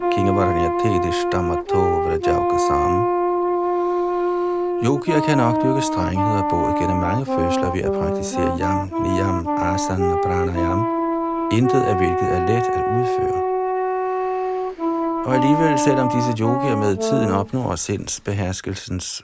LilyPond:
\new Staff \with { instrumentName = "saxophone" } { \time 4/4 \tempo 4 = 110 f'2. g'4 | f'1~ | f'4~ f'16 dis'2 d'8.~ | d'4~ d'16 c'4 g4 c'8 d'16~ |
d'16 e'4 d'4 g'4 e'8.~ | e'4~ e'16 fis'2~ fis'8.~ | fis'2. e'4 | d'2 cis'4 a4 | }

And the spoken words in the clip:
kingavaranyate dishtamato vrajaukasam Yogier kan nok dyrke strenghed og både gennem mange fødsler ved at praktisere yam, niyam, asan og pranayam, intet af hvilket er let at udføre. Og alligevel, selvom disse yogier med tiden opnår sindsbeherskelsens